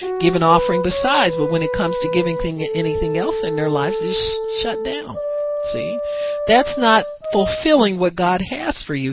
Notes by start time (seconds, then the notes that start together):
0.01 F#4
0.45 B4
0.88 C#5
1.26 B4
2.56 A4
5.13 D5
7.21 D#5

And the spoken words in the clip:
give an offering besides. But when it comes to giving thing, anything else in their lives, they shut down. See, that's not fulfilling what God has for you.